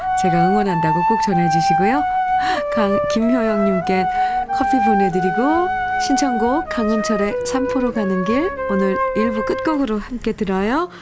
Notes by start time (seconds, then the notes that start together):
0.00 F#5
0.66 A5
1.30 G5
1.91 F#5
2.54 D5
3.19 E5
3.81 F#5
4.48 G5
5.10 F#5
6.65 D#5
7.29 B4
7.93 C#5
8.56 C5